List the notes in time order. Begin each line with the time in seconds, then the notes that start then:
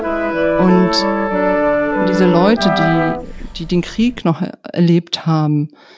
0.00 G#3 E4 B4 E5
0.32 E3 D5
0.66 A3 A4 C#5
0.98 G3
1.29 F#3 D4 D5
1.59 D3
1.92 G3 B4
2.24 F#3
2.55 G3 B3 G4 E5
2.90 E3